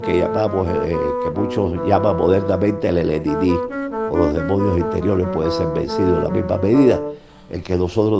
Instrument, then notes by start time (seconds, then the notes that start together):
bassoon
0.00 A3
0.45 G#3
0.65 A3
0.91 B3
1.32 B2
1.73 E3
3.25 A3
3.46 B3
3.68 C#4
3.90 A3
4.12 D4
4.35 C#4
4.56 B3
4.77 A3
4.99 G#3
5.21 F#3
5.40 E3
5.87 A3
6.26 F#3
6.71 D3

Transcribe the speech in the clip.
que llamamos, eh, que muchos llaman modernamente el LND o los demonios interiores puede ser vencido en la misma medida en que nosotros